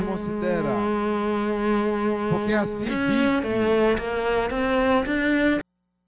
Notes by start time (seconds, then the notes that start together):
0.00 G#3
2.89 C#4
3.42 A3
3.97 A#3
4.50 C4
5.06 D4